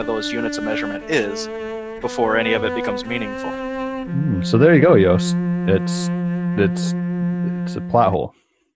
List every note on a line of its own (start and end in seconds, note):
0.00 1.00 D4
1.00 2.02 A3
2.02 3.04 B3
3.05 4.06 C4
4.06 8.13 F3